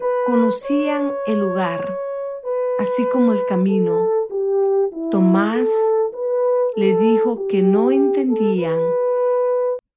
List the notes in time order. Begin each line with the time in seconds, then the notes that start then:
0.00 B4
0.61 C#5
2.43 B4
3.67 A4
4.29 G4
4.91 E4
5.50 A4
6.13 B4
6.73 A4
7.36 G4
8.28 A4
8.57 B4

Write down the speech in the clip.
conocían el lugar, así como el camino. Tomás le dijo que no entendían